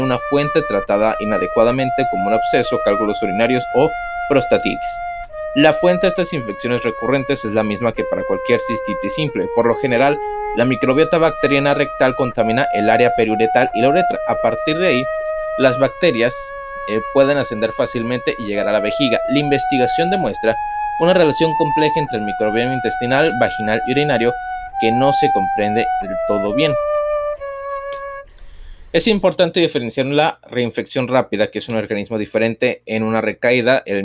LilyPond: \new Staff \with { instrumentName = "flute" } { \time 4/4 \tempo 4 = 68 d''4 dis''4 f''4 dis''8 f''8~ | f''2 dis''4 cis''4~ | cis''4 c''4. ais'8 gis'4 | dis''2 f''4 fis''8 f''8 |
dis''2 cis''2~ | cis''4 e''4 fis''4 gis''4 | a''4 fis''2. | g''4 fis''8 e''8 d''4 cis''4 | }